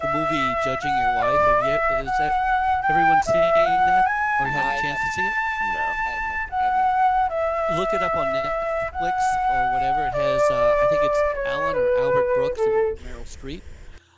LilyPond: \new Staff \with { instrumentName = "flute" } { \time 4/4 \tempo 4 = 148 e''2 fis''4 d''4 | e''4 fis''2 g''4 | e''4 fis''4 gis''4 a''4~ | a''1 |
fis''2 e''2~ | e''2 fis''2~ | fis''4 d''2. | cis''4 b'2 a'4 | }